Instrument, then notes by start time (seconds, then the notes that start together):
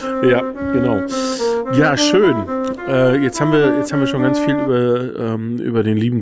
bassoon
0.00 C4
0.53 C#4
1.09 C4
1.38 A#3
1.64 C4
1.96 D4
2.20 E4
2.46 C4
2.77 F4
3.33 E4
3.60 D4
3.89 C#4
4.16 D4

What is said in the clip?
Ja, genau. Ja, schön. Äh, jetzt haben wir jetzt haben wir schon ganz viel über ähm, über den lieben